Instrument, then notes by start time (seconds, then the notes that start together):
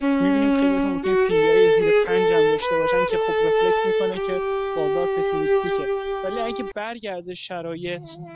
violin
0.00 C#4
1.03 F#4
1.29 A4
1.80 G#4
2.07 A4
2.61 B4
3.09 A4
4.15 G4